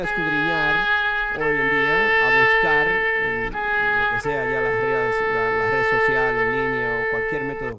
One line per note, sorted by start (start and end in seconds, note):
0.03 1.39 G#4
1.39 3.51 A4
3.52 4.23 G#4
4.23 7.73 A4